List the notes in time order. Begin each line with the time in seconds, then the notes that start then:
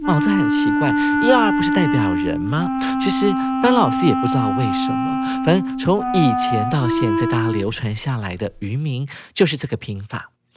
0.00 D4
2.55 C4
5.94 B3
6.79 E4